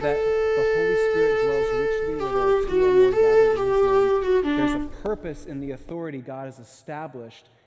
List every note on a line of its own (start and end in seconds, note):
0.00 2.19 A4
2.19 2.64 G4
2.68 3.12 F#4
3.12 3.56 A4
3.56 4.22 G4
4.22 4.43 F#4
4.43 4.87 D4